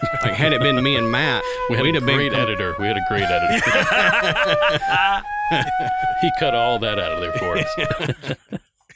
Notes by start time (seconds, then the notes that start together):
0.00 E5
0.40 D#5
0.81 C#5
1.21 B4
2.00 C#5
2.79 F#5
3.19 F5
3.60 D#5
4.37 D5
4.79 G5
5.23 G#5
5.63 F#5
6.39 F5
6.81 D#5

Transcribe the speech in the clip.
like had it been me and Matt, we had we'd a have great com- editor. We had a great editor. he cut all that out of there for us.